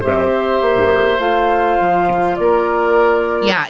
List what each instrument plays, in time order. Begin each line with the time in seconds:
0.00 bassoon C4, clarinet G4, oboe C5, flute E5
0.61 bassoon A#3
1.18 bassoon A3, clarinet F4, flute F5
1.80 bassoon F3
2.36 bassoon A#3, oboe A#4, flute D5